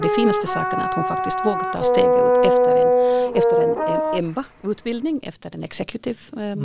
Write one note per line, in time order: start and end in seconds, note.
0.00 0.44 G#4
0.45 1.77 F#4
1.77 3.31 B3
3.31 3.76 A#3
3.77 4.21 D#4